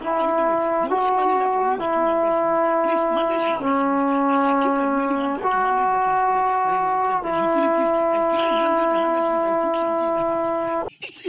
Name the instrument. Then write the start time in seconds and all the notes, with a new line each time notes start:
trombone
0.00 E4
0.89 F#4
1.79 E4
3.59 C#4
5.43 F#4
7.22 E4